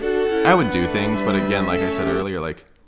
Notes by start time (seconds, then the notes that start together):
0.00 D4 F#4 A4 F#5
0.28 C#4 E4
0.57 B3 D4 B4
0.83 A3
1.13 G3 E5
1.68 A3 C#4 A4
1.98 G4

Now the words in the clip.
I would do things, but again, like I said earlier, like